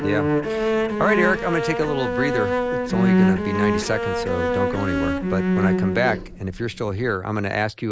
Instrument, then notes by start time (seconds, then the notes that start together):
cello
0.00 D3
0.43 A3
0.90 G#3
1.34 A#3
1.85 B3
2.90 F#3
3.37 G#3
3.84 A#3
4.26 B3
4.75 C#4
5.21 F#3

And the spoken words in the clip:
Yeah. All right, Erik, I'm going to take a little breather. It's only going to be 90 seconds, so don't go anywhere. But when I come back, and if you're still here, I'm going to ask you